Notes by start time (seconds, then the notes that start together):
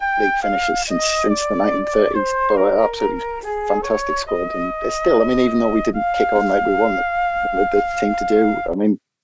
0.00 G5
0.42 F5
0.87 D#5
1.29 D5
2.14 C5
2.56 A#4
3.43 G#4
3.82 C#5
4.26 D#5
5.93 F5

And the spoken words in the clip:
league finishes since since the 1930s. But absolutely fantastic squad, and still, I mean, even though we didn't kick on like we wanted, wanted the team to do, I mean,